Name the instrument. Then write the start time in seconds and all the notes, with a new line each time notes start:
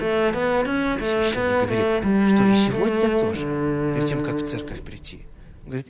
cello
0.00 A3
0.33 B3
0.65 C#4
1.00 A3
1.34 B3
1.68 A3
2.03 G3
2.71 A3
3.34 D3